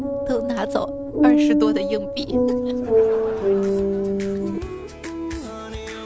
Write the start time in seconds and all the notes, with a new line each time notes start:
0.00 C#4
1.17 D4
1.70 C#4
2.32 B3
2.86 A3
3.41 G3